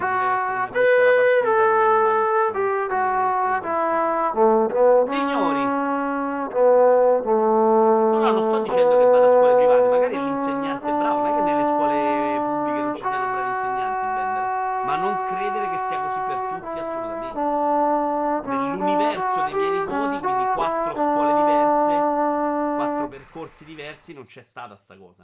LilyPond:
\new Staff \with { instrumentName = "trombone" } { \time 4/4 \tempo 4 = 83 fis'4 b'4 a'4. g'8 | fis'4 e'4 a8 b8 cis'4~ | cis'4 b4 a2 | b2 cis'4 d'4~ |
d'2 fis'2~ | fis'2. e'4 | d'4. cis'8 d'8 fis'8 g'8 cis'8 | fis'8 e'8 d'2. | }